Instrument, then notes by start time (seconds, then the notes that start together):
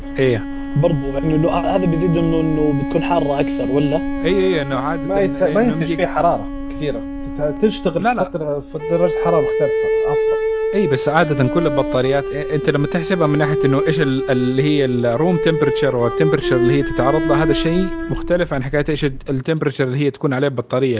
viola
0.00 C#4
8.79 A4
11.19 D4
12.01 G4
15.16 A4
15.99 G4
16.41 F4
16.80 E4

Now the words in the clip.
إيه برضه يعني إنه هذا بيزيد إنه إنه بتكون حارة أكثر ولا؟ اي اي إنه عادة ما يت... ما ينتج فيه حرارة كثيرة تشتغل لا، في لا. فتره في درجة حرارة مختلفة أفضل اي بس عادة كل البطاريات إيه- أنت لما تحسبها من ناحية إنه إيش ال- اللي هي ال room temperature وال temperature اللي هي تتعرض لها هذا شيء مختلف عن حكاية إيش ال temperature اللي هي تكون عليه البطارية.